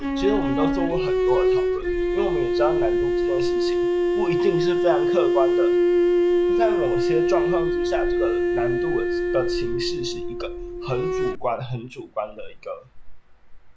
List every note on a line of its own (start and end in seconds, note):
0.00 0.90 C#4
0.90 1.81 F#4
1.81 10.89 F4
10.89 11.35 F#4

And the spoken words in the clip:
其实我们都做过很多的讨论，因为我们也知道难度这件事情不一定是非常客观的，在某些状况之下，这个难度的的情势是一个很主观、很主观的一个